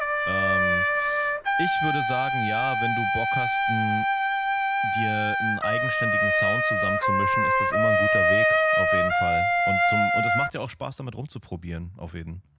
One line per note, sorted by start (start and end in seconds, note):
0.00 1.40 D5
1.45 5.61 G5
5.61 7.01 D#5
7.01 7.71 C5
7.71 9.10 D#5
9.10 10.49 F5